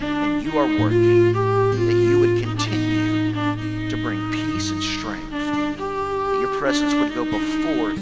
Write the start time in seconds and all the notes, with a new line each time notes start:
0.00 D4
0.45 D#4
0.90 F4
1.34 G4
1.76 F4
2.45 D#4
2.56 D4
2.66 D#4
3.34 D4
3.56 D#4
5.31 D4
5.79 G4
6.65 D4
7.09 D#4